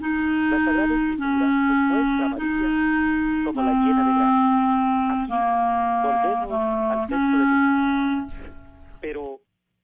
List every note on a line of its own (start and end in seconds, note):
0.00 1.18 D#4
1.18 2.35 C#4
2.36 3.53 D#4
3.53 5.29 C4
5.29 6.47 A#3
6.49 7.07 A3
7.08 8.26 C#4